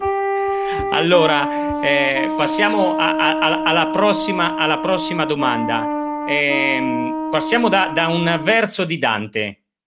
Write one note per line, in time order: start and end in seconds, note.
0.00 1.06 G4
1.08 2.12 D4
2.12 5.33 D#4
5.34 6.41 D4
6.45 8.57 D#4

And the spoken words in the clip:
allora, eh, passiamo a, a, alla, prossima, alla, prossima, domanda. Eh, passiamo da, da, un verso di Dante,